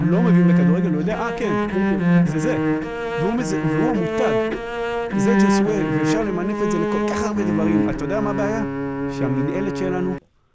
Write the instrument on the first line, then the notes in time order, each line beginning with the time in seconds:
cello
0.00 F3
1.14 A#3
1.40 G#3
1.71 G3
1.98 F3
2.28 D#3
2.82 A#3
3.38 D#3
3.95 A3
4.53 A#3
5.12 G3
5.64 D#3
6.22 G#3
7.35 G#2
7.94 C#3